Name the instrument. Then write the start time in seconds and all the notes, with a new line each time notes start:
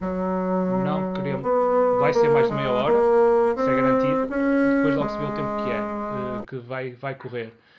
bassoon
0.01 F#3
1.42 B3
2.13 A#3
2.48 G#3
2.85 A#3
3.55 C4
4.29 C#4
4.99 G#3